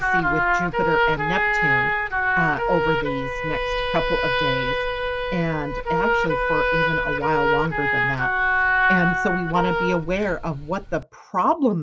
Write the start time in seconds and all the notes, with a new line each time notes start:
0.00 F#4
0.22 F4
0.73 A#4
1.18 G#4
2.10 F#4
2.57 A#4
3.04 B4
5.85 A#4
6.28 B4
7.21 A#4
7.70 G#4
8.17 F#4
9.53 A#4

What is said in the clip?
see with Jupiter and Neptune uh, over these next couple of days, and actually for even a while longer than that. And so we want to be aware of what the problem